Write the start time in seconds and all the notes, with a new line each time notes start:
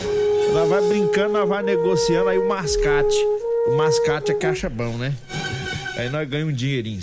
0.00 G#4
1.59 A#4
2.61 G#4
3.40 A#4
4.20 G#4
4.40 F#4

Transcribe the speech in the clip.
Nós vai brincando, nós vai negociando, aí o mascate. O mascate é caixa bom, né? Aí nós ganhamos um dinheirinho.